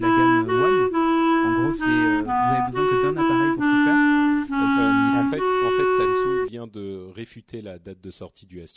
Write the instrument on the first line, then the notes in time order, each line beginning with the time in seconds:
clarinet
0.00 E4
0.45 F#4
0.90 E4
1.77 D#4
2.24 B3
2.72 F#4
3.14 E4
3.57 D4
4.48 C#4
5.35 F#4